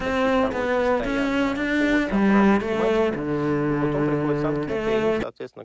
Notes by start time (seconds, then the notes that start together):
0.00 C4
0.51 B3
1.04 C#4
1.56 D4
2.11 G3
2.60 A3
3.15 D3
4.68 A3